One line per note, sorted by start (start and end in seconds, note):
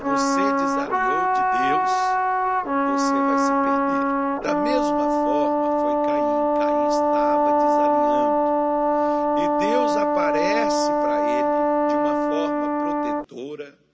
0.00 0.88 C#4
0.90 2.65 F#4
2.65 4.41 C#4
4.42 13.24 D4